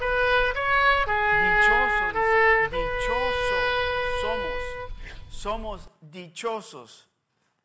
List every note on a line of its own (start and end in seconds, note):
0.00 0.54 B4
0.54 1.06 C#5
1.06 2.14 G#4
2.14 2.68 A4
2.71 4.88 B4